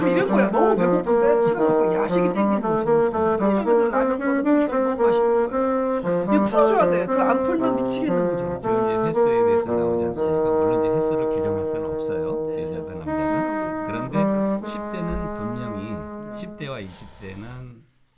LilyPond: \new Staff \with { instrumentName = "bassoon" } { \time 4/4 \tempo 4 = 115 f8 g8 a8 f8 ais4 dis4 | f8 g8 a8 ais8 a8 g8 ais8 c'8 | cis'8 d'8 c'8 ais4 c'4 f8 | g8 a8 f8 c'4 c4 f8~ |
f8 a4 ais4 ais,4 dis8~ | dis1~ | dis4 dis'2 g4 | gis1 | }